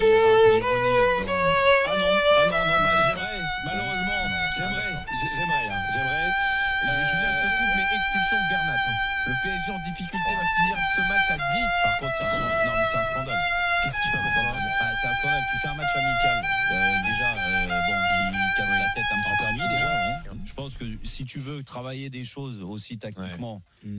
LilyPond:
\new Staff \with { instrumentName = "violin" } { \time 4/4 \tempo 4 = 95 a'4 b'4 cis''4 d''4 | e''4 fis''2. | a''4 g''2.~ | g''1 |
a''4 g''4 f''4 e''4~ | e''4 f''4 gis''4 g''4~ | g''4 f''4 g''4 gis''8 g''8 | f''4 g''4 gis''4 f''4 | }